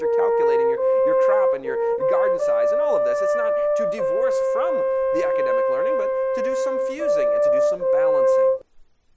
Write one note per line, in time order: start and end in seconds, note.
0.00 0.76 A#4
0.76 1.56 C5
1.64 1.99 A#4
1.99 2.38 C5
2.38 3.98 D5
3.98 6.98 C5
6.98 7.78 D5
7.79 8.59 C5